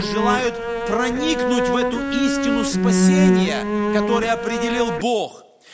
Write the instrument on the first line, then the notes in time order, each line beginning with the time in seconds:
cello
0.00 G#3
0.39 A#3
1.16 B3
1.94 C#4
2.72 F#3
3.45 G#3
4.23 A#3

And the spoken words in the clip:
желают проникнуть в эту истину спасения, которое определил Бог.